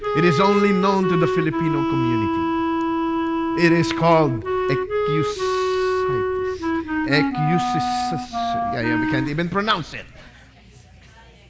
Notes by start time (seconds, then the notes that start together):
0.00 G#4
0.99 F#4
1.48 E4
4.41 F#4
4.86 G#4
5.35 F#4
6.58 E4
6.84 D#4
7.08 C#4
7.30 B3
8.29 A#3
8.79 D#4